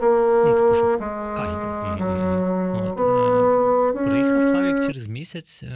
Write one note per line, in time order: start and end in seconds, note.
0.00 0.98 A#3
0.99 1.98 G#3
1.98 2.95 F#3
2.95 3.93 B3
3.93 4.92 C#4